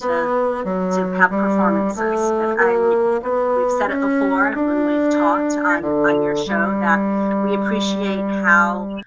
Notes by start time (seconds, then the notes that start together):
0.00 B3
0.64 F#3
1.30 G3
1.95 A3
2.56 A#3
3.22 B3
3.87 C#4
4.54 D4
5.81 D3
6.45 G3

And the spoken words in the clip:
to to have performances. But I'm we've said it before when we've talked on on your show that we appreciate how